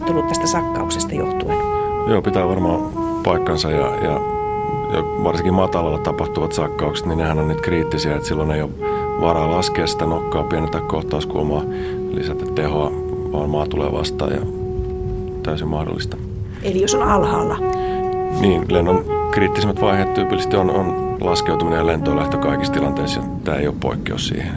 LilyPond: \new Staff \with { instrumentName = "saxophone" } { \time 4/4 \tempo 4 = 82 e'4. fis'8 gis'4 fis'8 dis'8 | e'8 fis'8 gis'2.~ | gis'2 ais'2 | gis'2. fis'4~ |
fis'1~ | fis'2. gis'4 | fis'4. gis'16 a'16 gis'4 fis'4~ | fis'4 gis'4 cis'2 | }